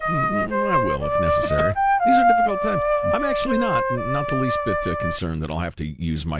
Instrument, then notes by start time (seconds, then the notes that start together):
flute
0.00 D#5
0.50 C5
1.00 D5
1.48 D#5
1.75 G5
1.99 F5
2.48 D5
3.47 C5
3.96 D5